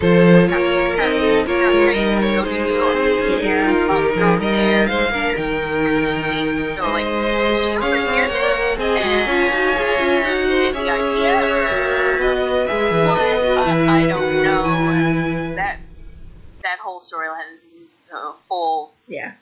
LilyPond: <<
  \new Staff \with { instrumentName = "violin" } { \time 4/4 \tempo 4 = 123 c''4 cis''4 dis''4 cis''4 | dis''8 cis''8 c''2 ais'4~ | ais'4 dis''4 f''4 g''4~ | g''2 dis''2 |
f''4 fis''4 gis''2~ | gis''4 fis''4 e''2~ | e''4 dis''4 e''4 dis''4 | e''4 fis''4 gis''2 | }
  \new Staff \with { instrumentName = "violin" } { \time 4/4 a'4 ais'4. a'8 ais'4~ | ais'4 gis'2~ gis'8 f'8 | g'8 gis'8 ais'4 c''8 ais'4.~ | ais'2 c''2 |
cis''2 dis''4 cis''4~ | cis''4. c''8 cis''2~ | cis''4 b'2.~ | b'1 | }
  \new Staff \with { instrumentName = "viola" } { \time 4/4 f'2 dis'4 f'4 | dis'1~ | dis'2~ dis'8 d'8 dis'4~ | dis'2. gis'4~ |
gis'4 ais'4 gis'8 fis'8 f'8 fis'8 | gis'8 f'8 fis'4 gis'2 | fis'2 gis'4 a'8 fis'8 | e'4 fis'4 e'2 | }
  \new Staff \with { instrumentName = "cello" } { \time 4/4 f4 ais4 c'4 ais8 gis8 | g4 gis8 ais8 c'8 cis'8 dis'4 | dis8 f8 g4 gis8 ais8 dis4~ | dis2 gis2 |
cis'8 c'8 ais4 c'8 gis8 cis'8 dis'8 | f'8 cis'8 dis'4 cis'2 | ais4 b4 gis8 e8 b4 | e4 dis4 e2 | }
>>